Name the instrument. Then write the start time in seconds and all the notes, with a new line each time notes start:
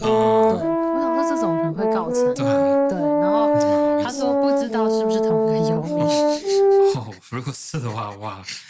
horn
0.01 A3
0.58 E4
1.75 A3
2.05 B3
2.35 C#4
2.93 D4
4.11 C#4
4.67 A3
5.84 D4
6.42 G4